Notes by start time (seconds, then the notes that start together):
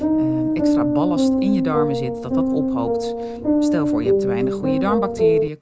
0.00 D#4
0.58 D4
1.15 C4
1.72 A#3
2.30 C4
2.85 A#3
3.44 D4
4.04 G3
4.63 C4
4.87 A#3
5.17 A3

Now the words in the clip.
uh, extra ballast in je darmen zit dat dat ophoopt. Stel voor, je hebt te weinig goede darmbacteriën.